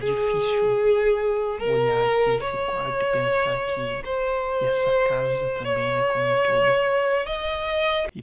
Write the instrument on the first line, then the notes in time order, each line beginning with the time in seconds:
violin
0.00 G#4
1.59 A#4
2.40 C#5
4.04 C5
5.64 C#5
7.26 D#5